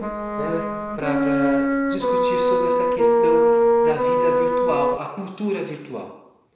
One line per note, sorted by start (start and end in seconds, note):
0.00 0.98 G#3
1.00 1.98 C#4
1.99 2.97 B3
2.97 3.95 A#3
3.95 4.94 B3